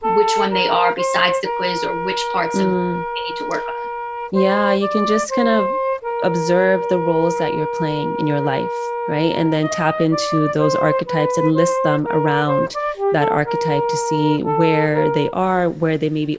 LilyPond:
\new Staff \with { instrumentName = "saxophone" } { \time 4/4 \tempo 4 = 125 a'4 ais'4 c''4 ais'4~ | ais'1~ | ais'4 c''4 d''4 c''4~ | c''8 ais'2.~ ais'8~ |
ais'1 | dis''4 d''4 c''4 b'4 | c''4 ais'4 c''8 d''8 g'8 a'8 | ais'2 a'4 ais'4 | }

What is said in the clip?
which one they are besides the quiz or which parts of mm. they need to work on. Yeah, you can just kind of observe the roles that you're playing in your life, right? And then tap into those archetypes and list them around that archetype to see where they are, where they maybe